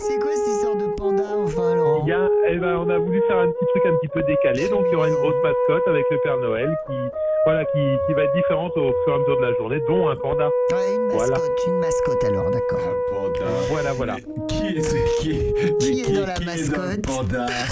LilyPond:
\new Staff \with { instrumentName = "horn" } { \time 4/4 \tempo 4 = 118 gis'2 g'8 gis'8 ais'4 | gis'4 fis'8 gis'8 ais'4 b'4 | cis''4 b'2.~ | b'4 dis''8 cis''8 dis''4 cis''4~ |
cis''4 b'2 ais'4 | b'1~ | b'1 | dis'4 ais'4 gis'4. g'8 | }